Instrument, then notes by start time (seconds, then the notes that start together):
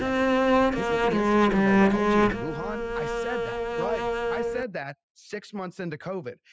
cello
0.00 C4
0.73 A#3
1.11 G#3
1.53 G3
1.91 G#3
2.32 A#3